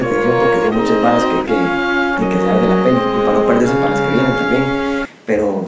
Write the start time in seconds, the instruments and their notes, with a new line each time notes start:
0.00 cello A#3, saxophone F4, horn A#4, oboe C#5
0.70 cello C4, saxophone D#4, horn G#4, oboe D#5
1.09 horn F#4
1.44 saxophone C#4, cello C#4, horn F4, oboe F5
2.17 cello F#3, horn A#4, oboe D#5
2.89 cello G#3, saxophone C4, horn G#4
3.62 cello C#3, saxophone C#4, oboe F5
4.34 cello C#4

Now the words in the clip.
atención porque hay muchas varas que hay que, hay que saber de la peli y para no perderse para las que vienen también. Pero,